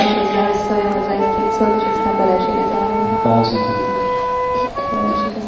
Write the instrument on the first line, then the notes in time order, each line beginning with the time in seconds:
saxophone
0.01 G#4
1.17 A4
3.52 B4
4.73 C#5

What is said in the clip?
falls into the.